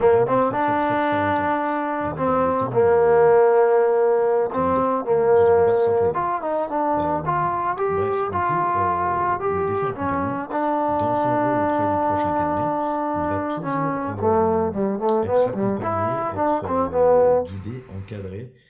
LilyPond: \new Staff \with { instrumentName = "trombone" } { \time 4/4 \tempo 4 = 110 ais8 c'8 d'2. | c'4 ais2.~ | ais16 c'4 ais2 f'8 dis'16~ | dis'16 d'4 f'4 g'4 f'8.~ |
f'4~ f'16 g'4 cis'4 d'8.~ | d'1~ | d'4 cis'4 a4 g8 a8 | b8 g8 e'4 d'8 c'8 b4 | }